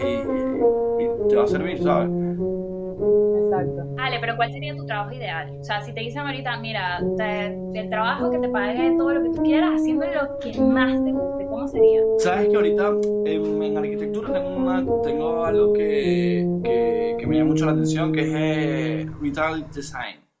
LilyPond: \new Staff \with { instrumentName = "tuba" } { \time 4/4 \tempo 4 = 101 cis'8 c'8 ais4 gis8 fis8 f4 | fis4 gis4 cis2~ | cis2.~ cis8. fis16~ | fis4.~ fis16 b4 e'4 dis'16~ |
dis'8. cis'4 c'4 cis'4 a16~ | a8. gis2.~ gis16 | cis'8 c'8 ais4 gis4 f4 | ais4 dis2. | }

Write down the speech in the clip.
y, y te va a servir, ¿sabes? Exacto. Ale, pero ¿cuál sería tu trabajo ideal? O sea, si te dicen ahorita, mira, el trabajo que te pague todo lo que tú quieras, haciendo lo que más te guste, ¿cómo sería? Sabes que ahorita en, arquitectura tengo, una, tengo algo que, que, me llama mucho la atención, que es eh, Retail Design,